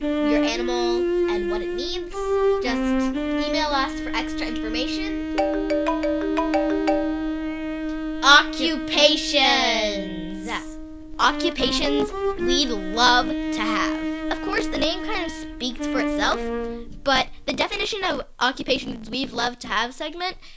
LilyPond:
\new Staff \with { instrumentName = "viola" } { \time 4/4 \tempo 4 = 114 d'4 f'2. | g'4 c'4 d'4 dis'4~ | dis'1~ | dis'1~ |
dis'1~ | dis'4. d'8 c'8 gis'8 g'8 f'8 | dis'1~ | dis'2 d'4 ais4 | }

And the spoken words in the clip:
your animal and what it needs, just email us for extra information. Occupations. Occupations we'd love to have. Of course, the name kind of speaks for itself, but the definition of occupations we'd love to have segment